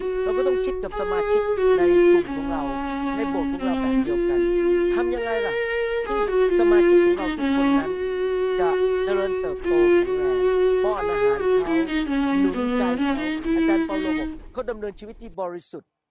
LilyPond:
\new Staff \with { instrumentName = "viola" } { \time 4/4 \tempo 4 = 134 fis'2 gis'4. fis'8 | f'4 cis'2. | c'4 f'2~ f'8 ais'8~ | ais'4. gis'8 fis'8 f'4. |
dis'8 cis'4 fis'2~ fis'8~ | fis'4. f'4 fis'4.~ | fis'8 gis'4 fis'8 e'8 dis'8 cis'4 | b4 cis'8 dis'8 e'4 dis'4 | }